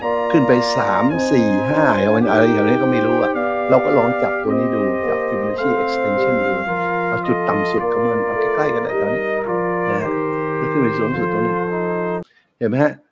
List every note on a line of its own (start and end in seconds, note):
0.00 1.11 A#3
0.00 1.12 F4
0.00 1.10 D5
0.00 1.10 A#5
1.10 1.68 C4
1.10 1.68 D#4
1.10 2.22 C5
1.10 2.21 G#5
1.69 2.24 D4
1.69 2.20 F4
2.20 3.34 D#4
2.20 5.54 G4
2.20 3.34 G5
2.27 2.79 A#4
2.79 3.34 C5
3.34 4.44 B3
3.34 4.45 D5
3.34 4.46 F5
4.44 5.00 C4
4.44 6.66 C5
4.44 5.57 D#5
5.03 5.57 A#3
5.57 6.13 A3
5.57 6.67 C4
5.57 7.23 F5
6.15 6.66 G3
6.66 7.77 F3
6.66 8.89 F4
6.66 7.22 A#4
7.23 7.78 A4
7.23 7.79 D#5
7.78 8.33 A#3
7.78 11.11 A#4
7.78 8.87 D5
8.33 8.89 A3
8.87 9.46 G3
8.87 9.45 D#4
8.87 9.43 D#5
9.45 10.00 F3
9.45 10.01 F4
9.45 10.01 D5
10.00 11.11 D#3
10.00 11.12 G4
10.00 12.23 C5
11.12 12.23 F3
11.12 11.67 F4
11.12 12.23 A4
11.70 12.23 D#4